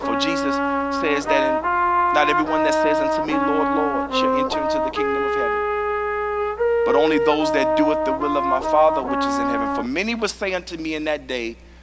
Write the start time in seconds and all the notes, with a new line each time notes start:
0.01 C#4
1.25 D#4
1.63 F4
2.45 D#4
3.30 C#4
4.09 C4
4.52 D#4
4.95 G#4
6.58 A#4
7.38 D#4
8.20 F4
8.62 D#4
9.06 C#4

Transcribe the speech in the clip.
For Jesus says that in, not everyone that says unto me, Lord, Lord, shall enter into the kingdom of heaven. But only those that doeth the will of my Father which is in heaven. For many will say unto me in that day,